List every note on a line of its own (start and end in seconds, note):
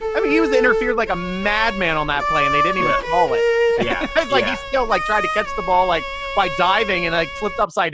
0.00 1.06 A4
1.06 2.15 C#5
2.19 2.74 D5
2.74 3.01 C#5
3.01 3.28 B4
3.28 3.81 A#4
3.81 4.90 C#5
4.90 5.45 D#5
5.45 7.63 C#5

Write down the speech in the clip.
I mean, he was interfered like a madman on that play, and they didn't even Yeah. call it. Yeah, it's like yeah. he still like tried to catch the ball like by diving and like flipped upside